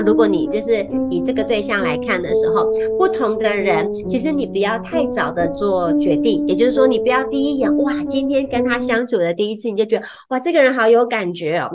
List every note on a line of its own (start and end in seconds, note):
0.00 0.43 D#4
0.43 0.88 C#4
0.91 1.36 C4
1.36 1.79 C#4
1.79 2.23 B3
2.27 3.58 A3
3.58 4.03 G#3
4.04 4.92 F#3
4.92 5.36 B3
5.40 5.85 C#4
5.85 6.73 D4
6.73 7.60 A3
7.60 8.04 D4
8.04 8.49 C#4
8.53 8.97 B3